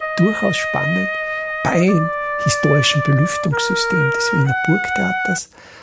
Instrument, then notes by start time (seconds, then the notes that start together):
trumpet
0.00 D#5
1.87 D5
3.51 A#4
4.46 F#5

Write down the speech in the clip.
durchaus spannend beim historischen Belüftungssystem des Wiener Burgtheaters,